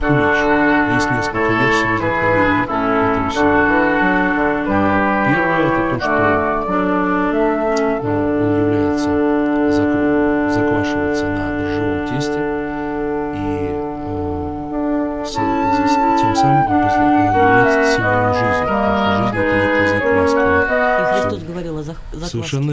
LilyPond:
<<
  \new Staff \with { instrumentName = "flute" } { \time 4/4 \tempo 4 = 90 a'2 cis''4 b'4 | a'2. b'4 | cis''4 d''2 e''4 | fis''1~ |
fis''1~ | fis''2. a''4~ | a''8 g''8 fis''4. e''8 dis''4~ | dis''4 b'4 cis''4 dis''4 | }
  \new Staff \with { instrumentName = "oboe" } { \time 4/4 fis'2 a'4 gis'4 | e'4 fis'2 g'4~ | g'4 fis'4 a'2~ | a'1~ |
a'1~ | a'1~ | a'2 fis'4. gis'8 | ais'4 gis'4. fis'4. | }
  \new Staff \with { instrumentName = "clarinet" } { \time 4/4 d'2 e'4. d'8 | cis'4 d'2. | e'4 a4 d'4. cis'8 | d'1~ |
d'1~ | d'2. e'8 d'8 | e'4 d'4 cis'4 b4 | ais4 dis'4 cis'4 b4 | }
  \new Staff \with { instrumentName = "bassoon" } { \time 4/4 d2 a,4 e4 | a,4 d8 e8 fis8 d8 g4 | e4 d4 fis4 a4 | d1~ |
d1~ | d2 d'4 cis'4~ | cis'4 d'4 ais4 b4 | g4 gis4 ais4 b4 | }
>>